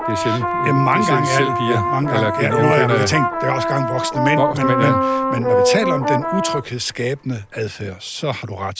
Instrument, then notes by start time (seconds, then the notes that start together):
trombone
0.00 E4
0.41 F4
2.04 E4
2.49 A4
2.88 G4
3.13 F4
3.32 E4
4.13 D4
4.57 C4
5.42 B3
5.79 C4
6.03 D4
6.21 E4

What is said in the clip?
Det er sjældent. Ja, mange gange er det. Ja, mange gange. Eller, ja, når jeg, jeg tænkte, det er også gang voksne mænd. Voksne men, mænd ja. men, men når vi taler om den utryghedsskabende adfærd, så har du ret.